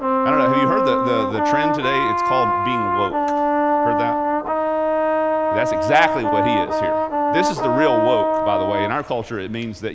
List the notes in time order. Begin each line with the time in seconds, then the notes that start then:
0.00 C4
1.36 D4
1.81 F4
3.11 D4
4.47 D#4
6.22 D4
6.69 D#4
7.10 D4
7.60 D#4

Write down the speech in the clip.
I don't know, have you heard the, the, the trend today? It's called being woke. Heard that? That's exactly what he is here. This is the real woke, by the way. In our culture, it means that